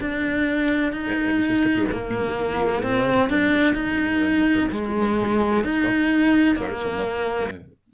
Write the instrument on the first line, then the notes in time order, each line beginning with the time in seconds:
cello
0.00 D4
0.92 D#4
1.91 A#3
2.82 C4
3.29 D4
3.74 D#4
4.71 G#3
5.63 D#4
6.55 A#3